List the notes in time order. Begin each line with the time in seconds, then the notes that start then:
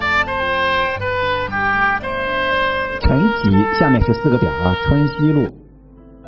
0.00 D5
0.27 C5
1.00 B4
1.50 G4
2.02 C5
3.01 A#4
3.51 A4
3.99 A#4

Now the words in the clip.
陈脊，下面是四个点啊。春熙路，